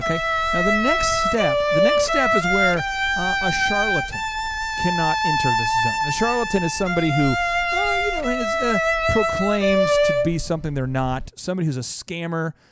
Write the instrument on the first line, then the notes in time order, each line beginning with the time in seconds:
violin
0.00 E5
1.38 D5
2.08 E5
2.41 F5
2.77 G5
4.11 A5
6.85 F5
8.23 E5
9.60 D5